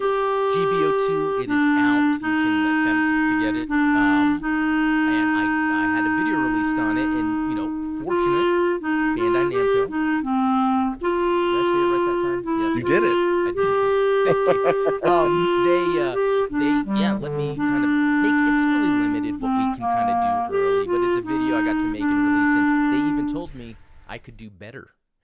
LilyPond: \new Staff \with { instrumentName = "clarinet" } { \time 4/4 \tempo 4 = 82 g'2 d'4 dis'4~ | dis'4 d'4 dis'2~ | dis'2. f'4 | dis'8 f'8 g'8 dis'8 c'4 f'4~ |
f'4 e'8 f'4 g'4.~ | g'8 f'4. g'8 d'8 g8 d8 | d'2~ d'8 c'8 ais4 | g'8 f'8 dis'4 d'2 | }